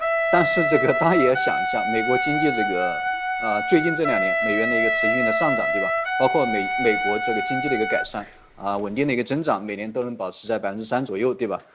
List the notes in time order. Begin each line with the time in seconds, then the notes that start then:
0.00 E5
1.34 F#5
4.03 E5
6.05 F#5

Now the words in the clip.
但是这个大家也要想一下，美国经济这个啊最近这两年美元的一个持续性的上涨，对吧？包括美美国这个经济的一个改善。啊，稳定的一个增长，每年都能保持在百分之三左右，对吧？